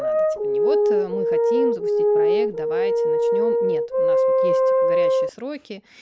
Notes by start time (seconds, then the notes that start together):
0.00 D#5
0.36 G#4
1.09 A#4
1.78 G#4
2.53 A#4
3.90 C5